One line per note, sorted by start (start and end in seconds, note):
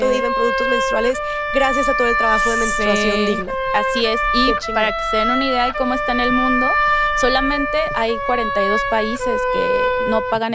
0.00 1.13 C5
1.13 3.44 D5
3.47 4.03 C5
4.03 4.60 D5
4.62 5.73 E5
5.73 8.04 D5
8.07 9.19 C#5
9.19 10.34 B4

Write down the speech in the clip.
de IVA en productos menstruales gracias a todo el trabajo de menstruación digna. Así es. Y para que se den una idea de cómo está en el mundo, solamente hay 42 países que no pagan